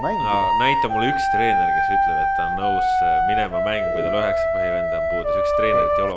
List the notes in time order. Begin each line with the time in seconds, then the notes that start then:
0.00 A#5
0.88 G5
2.58 F#5
3.50 E5
5.23 D5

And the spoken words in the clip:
mängida no,. näita mulle üks treener, kes ütleb, et ta on nõus äh, minema mängima, kui tal üheksa põhivenda on puudu, sihukest treenerit ei ole